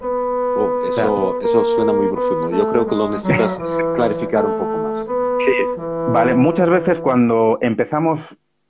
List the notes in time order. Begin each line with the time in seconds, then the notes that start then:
0.00 B3
1.42 A#3
2.13 B3
2.50 A3
2.85 G#3
3.23 F#3
3.57 E3
4.33 A3
5.06 B3
5.76 E3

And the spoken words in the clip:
Oh, eso, eso suena muy profundo. Yo creo que lo necesitas clarificar un poco más. Sí. Vale, muchas veces cuando empezamos